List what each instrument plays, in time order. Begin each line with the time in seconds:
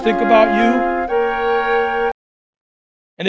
0.00 bassoon C#4, clarinet F4, oboe G#4, flute F5
0.56 bassoon C4
1.07 bassoon A#3, clarinet A#4, oboe C#5, flute G5